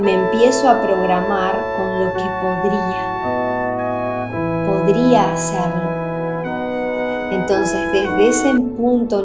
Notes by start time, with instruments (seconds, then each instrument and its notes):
0.00 tuba A3, trombone E4, horn C#5, trumpet A5
2.14 tuba F#3, trombone F#4
3.21 tuba B3, horn D#5
3.77 trumpet G#5
4.30 tuba E3, trombone E4, horn B4
6.43 tuba B3, trombone D#4, trumpet F#5
7.51 trombone E4, tuba E4, trumpet G#5
8.04 tuba D#4, trombone F#4, trumpet F#5